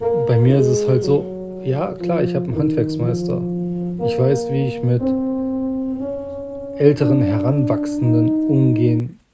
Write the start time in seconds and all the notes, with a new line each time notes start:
0.00 A#3
0.51 G#3
1.00 F#3
2.00 F3
2.52 D#3
3.00 F3
3.99 A#3
5.00 C4
6.00 C#4
7.01 D4
8.00 D#4